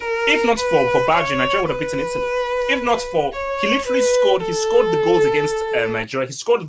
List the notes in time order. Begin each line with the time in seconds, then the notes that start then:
0.00 A#4
0.56 B4
1.11 C#5
1.65 B4
3.32 C#5
3.85 B4
4.38 A4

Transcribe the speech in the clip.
if not for for Baggio, nigeria would have beaten italy if not for he literally scored he scored the goals against uh, nigeria he scored